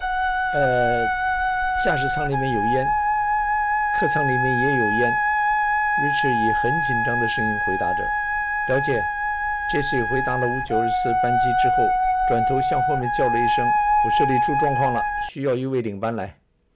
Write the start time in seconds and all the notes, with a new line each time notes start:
0.00 F#5
2.31 G#5
10.69 F#5
12.99 G#5